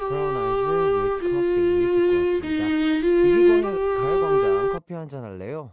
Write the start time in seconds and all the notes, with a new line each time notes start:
0.00 G4
1.21 F4
2.43 D#4
3.02 F4
3.62 G4